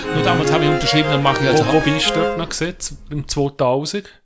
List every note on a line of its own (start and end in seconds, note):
0.00 0.42 C4
0.00 0.42 D#4
0.00 0.81 G#4
0.00 0.44 F#5
0.42 0.62 C#4
0.42 0.82 F4
0.42 1.23 F5
0.62 0.80 C4
0.80 1.21 A#3
0.80 1.02 A#4
0.80 1.01 C#5
1.01 1.22 G#4
1.01 1.20 C5
1.20 1.42 D#4
1.20 1.43 G4
1.20 1.61 A#4
1.20 1.62 G5
1.43 1.59 C#4
1.43 1.61 F4
1.59 1.79 C4
1.59 2.01 D#4
1.59 1.82 D#5
1.59 2.01 G#5
1.82 2.04 A#3
1.82 2.02 C#5
2.01 2.44 G#3
2.01 2.42 G#4
2.01 2.45 C5
2.01 2.41 F5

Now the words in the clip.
Nur mhm. damals habe ich unterschrieben, dann mache ich also. Wo, wo bist du dort noch gesetzt? Im 2000?